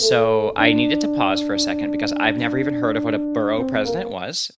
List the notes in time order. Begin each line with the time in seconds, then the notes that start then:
0.00 A3
0.57 D4
3.56 C4
3.85 A#3